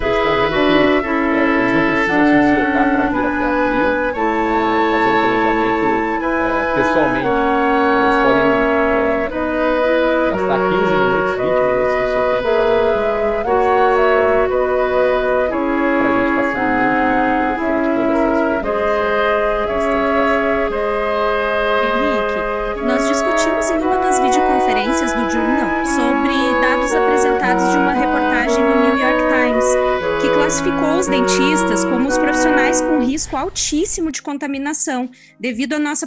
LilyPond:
<<
  \new Staff \with { instrumentName = "flute" } { \time 4/4 \tempo 4 = 58 e''2 fis''4 gis''4 | a''2 gis''4 fis''4 | e''4 dis''4 cis''4 dis''4 | e''4 fis''8 e''8 dis''4 cis''4 |
fis''4 e''4 dis''4 e''4 | dis''2 e''4 fis''4 | gis''2 fis''4. e''8 | dis''4 cis''2 b'4 | }
  \new Staff \with { instrumentName = "oboe" } { \time 4/4 b'4 a'2 b'4 | cis''2 b'4 cis''4~ | cis''4 b'4 ais'4 b'4~ | b'4 cis''4 b'4 gis'4~ |
gis'4. ais'8 c''4 cis''4 | c''2 cis''4 b'4~ | b'4 cis''4. ais'8 b'8 cis''8~ | cis''8 b'4. ais'4 fis'4 | }
  \new Staff \with { instrumentName = "clarinet" } { \time 4/4 gis'8 fis'8 e'4 d'2 | e'2~ e'8 dis'8 cis'4~ | cis'4 dis'8 e'8 fis'2 | gis'4 fis'2 e'4 |
dis'4 e'4 gis'2~ | gis'2. fis'4 | e'2 fis'8 e'8 dis'8 cis'8 | dis'8 fis'8 gis'8 cis'8 fis'8 e'8 dis'4 | }
  \new Staff \with { instrumentName = "bassoon" } { \time 4/4 e'8 d'8 cis'4 d'8 cis'8 b4 | a2 e'4 ais4~ | ais4 b4 fis4 b4 | ais8 gis8 ais4 b4 cis'4 |
c'4 cis'4 gis4 cis'4 | gis2 cis'8 dis'8 e'8 dis'8 | e'8 dis'8 cis'8 b8 ais8 fis8 gis8 ais8 | b4 e4 fis4 b,4 | }
>>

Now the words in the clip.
Eles estão vendo que é, eles não precisam se deslocar para vir até a Trion, né, fazer um planejamento é, pessoalmente. Né, eles podem é, gastar 15 minutos, 20 minutos do seu tempo fazendo um planejamento à distância. Então, é, para a gente está sendo muito, muito interessante toda essa experiência que nós estamos passando. Henrique, nós discutimos em uma das videoconferências do Journal sobre dados apresentados de uma reportagem do New York Times, que classificou os dentistas como os profissionais com risco altíssimo de contaminação, devido à nossa